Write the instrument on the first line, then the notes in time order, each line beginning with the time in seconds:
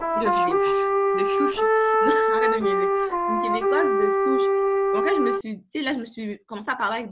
trombone
0.00 E4
0.24 F4
0.51 G4
1.56 A4
2.60 G4
3.10 F4
3.61 G4